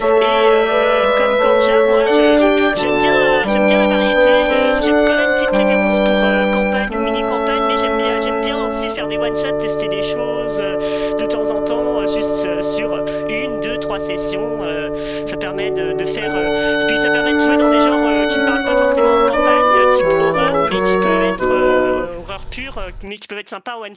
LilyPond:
<<
  \new Staff \with { instrumentName = "oboe" } { \time 4/4 \tempo 4 = 87 e''2. fis''8 g''8 | a''4 g''2 fis''4 | g''2 e''2~ | e''4 d''2.~ |
d''1~ | d''2.~ d''8 fis''8~ | fis''4. e''8 fis''4. e''8 | d''4 cis''8 d''16 e''16 cis''4 b'4 | }
  \new Staff \with { instrumentName = "horn" } { \time 4/4 cis''4 d''4 cis''4 d''4~ | d''8 c''8 b'2 a'8 c''8~ | c''8 b'4. a'2~ | a'1~ |
a'1~ | a'2~ a'8 fis'4 a'8~ | a'2. cis''4~ | cis''8 b'4 ais'16 gis'16 ais'4 fis'4 | }
  \new Staff \with { instrumentName = "horn" } { \time 4/4 a'4 b'4. a'4 g'8 | fis'4 d'2.~ | d'2 cis'2~ | cis'4 fis'2.~ |
fis'1~ | fis'2.~ fis'8 d'8~ | d'2. cis'4 | d'8 fis'8 g'8 cis'8 fis'8 e'8 dis'4 | }
  \new Staff \with { instrumentName = "bassoon" } { \time 4/4 a4. gis8 a4 d'4 | d4 g4 b8 c'8 d'4 | g2 a2~ | a4 d2.~ |
d1~ | d1~ | d4 d'4. cis'8 b8 ais8 | b4 e4 fis4 b,4 | }
>>